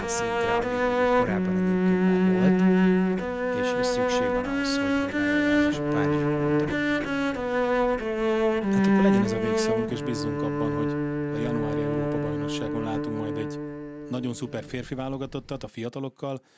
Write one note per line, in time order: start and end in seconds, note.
0.00 0.62 A#3
0.62 1.26 B3
1.26 3.18 F#3
3.19 4.45 B3
4.45 5.09 C#4
5.12 5.72 D4
5.72 6.68 D3
6.71 7.02 D4
7.04 7.35 C#4
7.35 7.98 B3
7.99 8.62 A3
8.62 9.24 G3
9.24 9.88 A3
9.88 14.67 D3